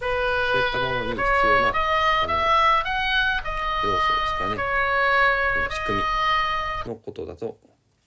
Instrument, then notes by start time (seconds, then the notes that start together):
oboe
0.01 B4
1.17 C#5
1.73 D#5
2.27 E5
2.84 F#5
3.44 D#5
4.56 C#5
5.69 D#5